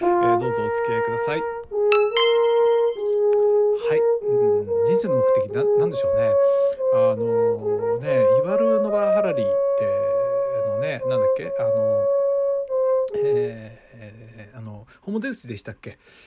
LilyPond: \new Staff \with { instrumentName = "horn" } { \time 4/4 \tempo 4 = 142 f'4 ais'2. | gis'4 ais'2 gis'4~ | gis'4 ais'4 gis'4 ais'4 | c''4 gis'4 cis''2 |
c''4 ais'4 gis'8 ais'8 c''4 | cis''4 dis''4 cis''2~ | cis''2 c''4 cis''4~ | cis''2 c''4 gis'4 | }